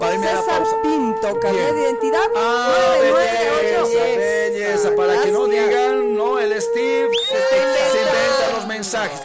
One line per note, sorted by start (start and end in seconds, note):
0.01 1.32 A4
1.32 1.98 A#4
1.98 2.27 A4
2.27 2.60 A#4
2.63 3.29 C5
3.30 4.62 A#4
4.62 6.58 G#4
6.58 7.24 A#4
7.27 8.57 C5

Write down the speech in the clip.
César. Pinto, carnet de identidad Ah, 998. belleza, belleza, para que no digan, no, el Steve se, está inventando. inventa los mensajes.